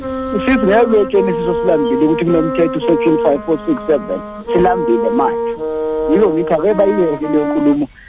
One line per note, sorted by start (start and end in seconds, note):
0.00 1.11 C4
1.13 2.24 A#3
2.25 2.80 C4
2.80 3.32 A#3
3.32 4.43 G#3
4.45 5.56 A#3
5.56 6.67 D#3
6.67 7.21 D#4
7.21 7.76 D4